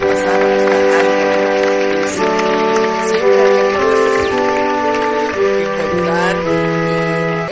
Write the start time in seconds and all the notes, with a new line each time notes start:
0.00 G3 B3 D4 G4
2.14 F#3 A3 D5
2.69 A4
3.18 G3 B3 G4
3.77 A3 C4
4.28 B3 D4
4.81 A4
5.33 G3 G4 B4
5.90 F3
6.42 E3 G#4 E5